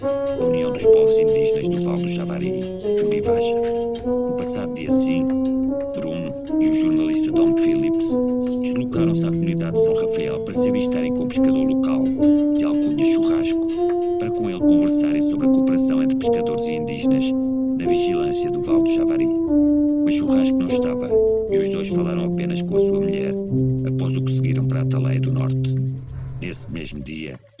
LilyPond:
\new Staff \with { instrumentName = "tuba" } { \time 4/4 \tempo 4 = 74 cis'8 b8 a4 f4 fis8 gis8 | ais4 b4 c'4 cis'4 | dis'4 e'4 b4 e4 | a4 b4 c'4 d'4 |
e'4 f'4 d'4 c'4 | ais4 c'4 f'4 e'4 | d'4 c'8 b8 a8 g8 f4 | g4 c2. | }